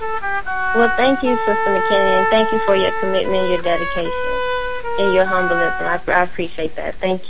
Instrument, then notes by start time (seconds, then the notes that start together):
oboe
0.00 A4
0.21 G4
0.45 F#4
1.24 A4
3.23 B4
3.62 C#5
4.03 B4
4.83 A#4
5.23 F#4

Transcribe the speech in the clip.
Well, thank you, Sister McKinney, and thank you for your commitment, your dedication, and your humbleness. I, I appreciate that. Thank